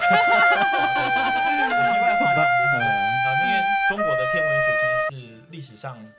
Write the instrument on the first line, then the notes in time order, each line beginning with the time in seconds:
trumpet
0.00 F5
0.55 G5
1.69 F5
2.79 G5
3.97 D#5